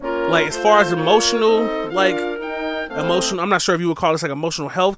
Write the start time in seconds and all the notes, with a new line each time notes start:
0.00 A#3 C#4 F4 A#4
0.48 A3 F4 C5
0.95 A#3 C#5
1.22 A#4
1.43 C4 D#4 A4 D#5
1.89 D4 F4 A#4 F5
2.38 D#4 G5
2.88 A3 C4 C5 F5
3.11 D#5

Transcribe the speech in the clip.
like as far as emotional, like emotional, I'm not sure if you would call this like emotional health.